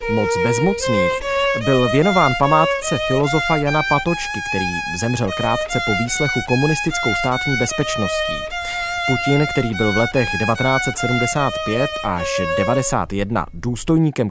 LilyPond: \new Staff \with { instrumentName = "violin" } { \time 4/4 \tempo 4 = 148 ais'2 c''4 cis''4 | dis''4 f''4 cis''4 dis''4 | f''4 g''4 gis''2~ | gis''4 dis''4 f''4 fis''4 |
gis''4 f''4 fis''4 dis''4~ | dis''4 f''2. | fis''4 gis''4 fis''4 f''4 | dis''2 cis''2 | }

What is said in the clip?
Moc bezmocných, byl věnován památce filozofa Jana Patočky, který zemřel krátce po výslechu komunistickou státní bezpečností. Putin, který byl v letech 1975 až 91 důstojníkem